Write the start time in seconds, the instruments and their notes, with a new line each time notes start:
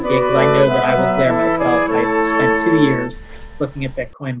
0.00 bassoon B3, clarinet F#4, oboe B4, flute D5
0.34 bassoon A3
0.64 bassoon G#3, clarinet B3, flute E5
0.95 bassoon F#3
1.25 bassoon E3, clarinet E4, oboe A4
1.58 oboe G#4, flute D5
1.86 bassoon A3, oboe A4, flute C#5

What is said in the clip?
see it because i know that i was there myself. I spent two years looking at bitcoin